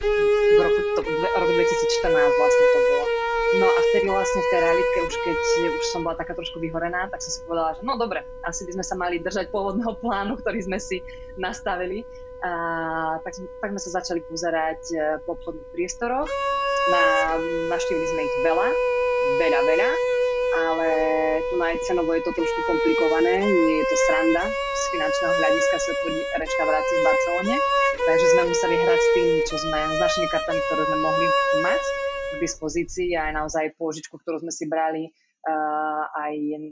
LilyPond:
\new Staff \with { instrumentName = "violin" } { \time 4/4 \tempo 4 = 59 gis'4 ais'4 b'4 ais'4 | b'4 ais'4 b'2~ | b'1~ | b'1 |
cis''4 b'2.~ | b'2 ais'4 c''4 | cis''2 c''4 cis''8 b'8 | ais'4 dis''4 cis''2 | }